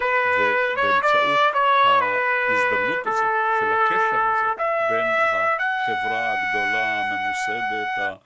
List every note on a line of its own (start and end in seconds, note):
0.00 0.75 B4
0.75 1.01 C#5
1.02 1.53 D5
1.53 2.01 C#5
2.01 3.02 B4
3.05 4.57 A4
4.58 5.59 E5
5.59 8.13 F#5